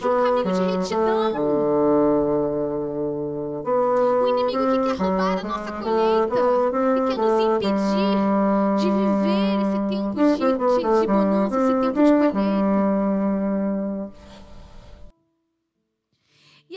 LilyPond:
\new Staff \with { instrumentName = "bassoon" } { \time 4/4 \tempo 4 = 136 b4 fis4 a4 d4~ | d1~ | d16 b2 c'4 fis8.~ | fis16 gis4 a4 b4 c'8.~ |
c'16 a4 g2~ g8.~ | g2. d'8 c'8 | b8 a8 g4 c'4 d'4 | g1 | }